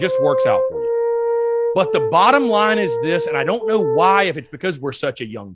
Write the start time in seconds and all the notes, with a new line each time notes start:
0.00 C5
0.71 A#4
1.79 A4
2.16 A#4
3.58 A4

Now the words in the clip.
just works out for you. But the bottom line is this, and I don't know why, if it's because we're such a young